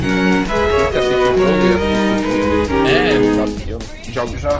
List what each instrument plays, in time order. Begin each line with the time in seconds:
0.00 cello F#3, viola C#4, violin A#4 F#5
0.47 cello G#3, viola G#4, violin B4 E5
0.70 cello A#3, violin C#5
0.91 cello B3, viola F#4, violin D#5
1.14 violin B4
1.35 cello F#3, violin A#4 C#5
1.57 viola F4
1.77 cello G3, viola D#4, violin D#5
2.23 cello G#3, violin B4
2.47 violin G#4
2.66 cello D#3, viola C#4, violin G4 A#4
2.90 viola B3, violin G#4
3.09 cello G#2, violin D#4